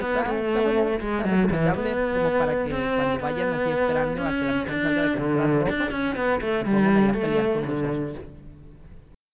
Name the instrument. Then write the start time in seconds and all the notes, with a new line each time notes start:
cello
0.00 B3
0.25 A3
1.00 G#3
1.24 F#3
1.51 E3
1.74 B3
2.70 C4
3.19 B3
4.17 C#4
4.68 D4
5.17 D3
5.68 D4
5.91 C#4
6.15 B3
6.40 A3
6.65 G3
7.14 A3
7.65 D3